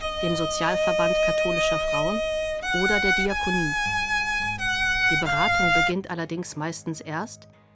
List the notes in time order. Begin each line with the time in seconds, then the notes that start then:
0.00 D#5
2.61 F#5
3.29 G#5
4.58 F#5
5.25 F5